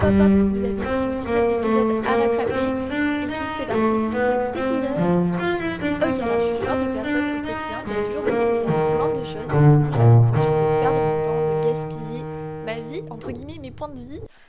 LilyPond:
\new Staff \with { instrumentName = "double bass" } { \time 4/4 \tempo 4 = 145 g2 c'4 ais4 | a4 ais4 c'4 d'4 | dis'4 a4 b4 c'4 | f4 f'8 e'8 d'8 c'8 ais4 |
c'4 d'4 dis'4 gis4 | ais4 dis2 d4 | ais,4 dis2.~ | dis1 | }